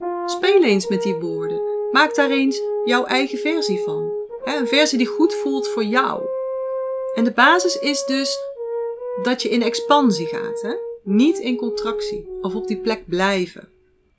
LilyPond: \new Staff \with { instrumentName = "horn" } { \time 4/4 \tempo 4 = 147 f'4 g'8 gis'8 ais'4 gis'4~ | gis'4 ais'4 gis'4. g'8 | gis'2~ gis'8 ais'16 c''16 ais'4 | gis'2. c''4~ |
c''2 cis''2~ | cis''4 ais'4 b'4 ais'4~ | ais'2. gis'8 g'8 | gis'2 fis'2 | }